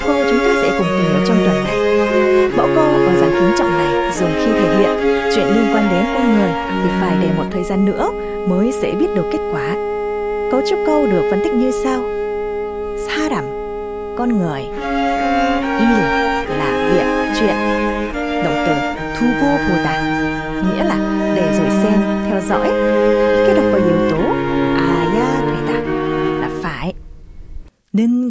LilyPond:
<<
  \new Staff \with { instrumentName = "violin" } { \time 4/4 \tempo 4 = 72 f''4 dis''2 cis''4~ | cis''4 dis''4 f''2 | dis''1~ | dis''1~ |
dis''4.~ dis''16 f''4 g''4 gis''16~ | gis''4.~ gis''16 f''4 g''4~ g''16~ | g''8. dis''2~ dis''16 c''4~ | c''4 ais'2 fis'4 | }
  \new Staff \with { instrumentName = "violin" } { \time 4/4 cis''2 c''4 gis'4 | ais'4 gis'2 ais'4~ | ais'4 gis'2.~ | gis'1~ |
gis'2~ gis'8. ais'4 gis'16~ | gis'8. c''4 ais'2~ ais'16~ | ais'2. gis'4~ | gis'8 fis'8 f'2 dis'4 | }
  \new Staff \with { instrumentName = "viola" } { \time 4/4 gis'4 ais'4 gis'8 fis'8 f'4~ | f'4 dis'4 cis'2~ | cis'4 c'2.~ | c'1~ |
c'4.~ c'16 cis'2 dis'16~ | dis'4.~ dis'16 d'4 dis'4~ dis'16~ | dis'1~ | dis'4 cis'4 ais2 | }
  \new Staff \with { instrumentName = "cello" } { \time 4/4 cis'4 fis4 gis4 cis4 | ais4 c'4 cis'4 ais4 | fis4 gis2.~ | gis1~ |
gis4.~ gis16 cis'8 c'8 ais4 c'16~ | c'8. gis4 ais4 dis4~ dis16~ | dis8. g2~ g16 gis4 | gis,4 cis4 d4 dis4 | }
>>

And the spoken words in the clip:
câu chúng ta sẽ cùng tìm hiểu trong tuần này. Mẫu câu ở dạng kính trọng này dùng khi thể hiện chuyện liên quan đến con người thì phải để một thời gian nữa mới sẽ biết được kết quả. Cấu trúc câu được phân tích như sau. 사람, con người. 일 là việc, chuyện. Động từ 두고 보다, nghĩa là để rồi xem, theo dõi. Kết hợp với yếu tố 아야 되다 là phải. 는